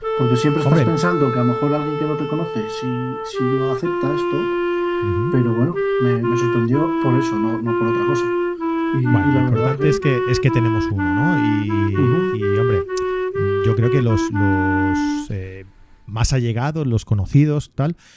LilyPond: \new Staff \with { instrumentName = "clarinet" } { \time 4/4 \tempo 4 = 126 a'1~ | a'2. g'4 | f'1 | g'4 f'4 e'2 |
f'2 e'4 d'4 | a'8 g'8 fis'4 e'4 d'4~ | d'8 e'8 fis'4 g'4 fis'4 | g'4 fis'8 e'8 d'2 | }